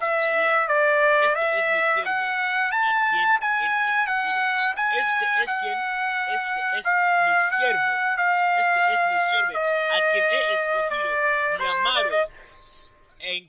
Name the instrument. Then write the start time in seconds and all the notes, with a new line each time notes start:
trumpet
0.00 E5
0.68 D5
1.35 E5
2.05 F#5
2.71 A5
3.41 G#5
4.06 F#5
4.76 G#5
5.46 F#5
6.84 F5
7.50 F#5
8.17 F5
9.53 D#5
10.89 D5
11.59 C5
11.95 D5
12.10 D#5